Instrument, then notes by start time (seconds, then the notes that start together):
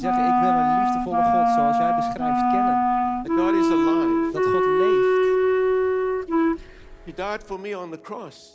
clarinet
0.00 B3
1.08 A#3
2.16 B3
3.25 E4
4.32 F#4
6.27 E4